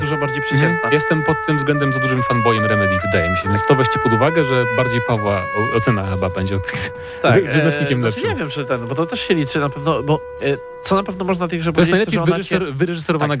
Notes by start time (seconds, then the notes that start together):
0.00 A4
1.73 D5
2.16 C#5
2.57 D5
3.00 E5
3.44 A4
4.26 B4
5.16 C#5
6.01 B4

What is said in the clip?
dużo bardziej Mhm. przeciętna. Jestem pod tym względem za dużym fanboyem Remedy, wydaje mi się, więc to weźcie pod uwagę, że bardziej Pawła ocena chyba będzie Tak, wy- wyznacznikiem e, lepszym. znaczy nie wiem, czy ten, bo to też się liczy na pewno, bo e, co na pewno można tych, że To jest najlepiej że ona cię, wyreżyser- wyreżyserowana Tak.